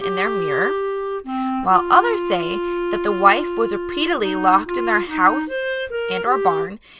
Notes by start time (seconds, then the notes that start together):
0.00 G4
1.24 C4
1.69 F4
4.21 D#4
4.65 F4
5.06 D#4
5.47 C5
5.90 A#4
6.26 G4